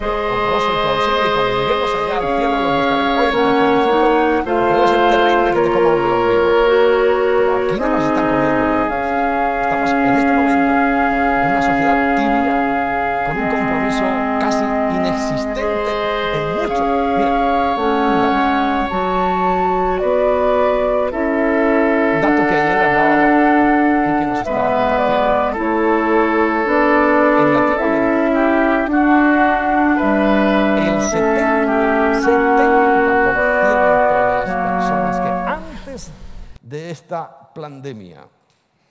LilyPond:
<<
  \new Staff \with { instrumentName = "flute" } { \time 4/4 \tempo 4 = 54 dis''2 f''4 fis''4 | f''4 cis''2 dis''4 | f''1 | dis''2. f''4 |
fis''4 a''4 d''4 e''4 | fis''2 e''8 d''8 cis''4 | d''4 e''4 fis''4 e''4~ | e''4 fis''4 d''4 cis''4 | }
  \new Staff \with { instrumentName = "oboe" } { \time 4/4 c''2 cis''2 | c''4 ais'2 gis'4~ | gis'1~ | gis'2 c''4 cis''4~ |
cis''2 b'4 a'4~ | a'2 b'4 a'4~ | a'4. g'8 fis'4 b'4 | a'8 g'8 fis'2. | }
  \new Staff \with { instrumentName = "clarinet" } { \time 4/4 gis'2. cis'8 dis'8 | f'2 fis'4 dis'4 | cis'1 | c'2 gis'2 |
cis'4 fis'2 e'4 | d'2 b4 e'4 | d'4 e'4 d'2 | cis'2 b4 ais4 | }
  \new Staff \with { instrumentName = "bassoon" } { \time 4/4 gis2 cis'4 ais4 | a4 ais2 c'4 | cis'2 cis2 | gis2. cis'4 |
a8 gis8 fis4 b4 cis'4 | d'2 gis4 a4 | b4 cis'4 d'4 g4 | a4 ais4 b4 fis4 | }
>>